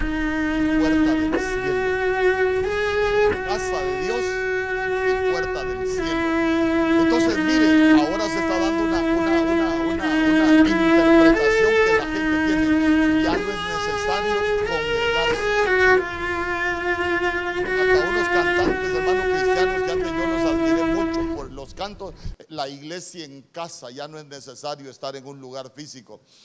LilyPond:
\new Staff \with { instrumentName = "cello" } { \time 4/4 \tempo 4 = 90 dis'2 fis'2 | gis'4 fis'2.~ | fis'4 e'2 dis'4 | e'2. dis'4 |
e'4 a'4 dis'2 | gis'2 ais'4 gis'8 fis'8 | f'2~ f'8 fis'8 f'4 | fis'2 e'2 | }